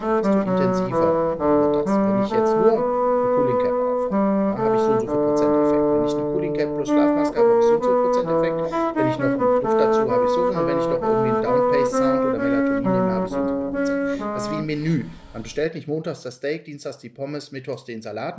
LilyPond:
\new Staff \with { instrumentName = "bassoon" } { \time 4/4 \tempo 4 = 131 a8 g8 fis4 e4 d4 | g4 a4 b2~ | b4 g4 a4 d4~ | d2. d'4 |
ais4 b4 e4 e'8 dis'8 | cis'8 b8 a4 b4 e4 | a4 b4 c'4 cis'4 | fis4 cis4 cis'4 gis4 | }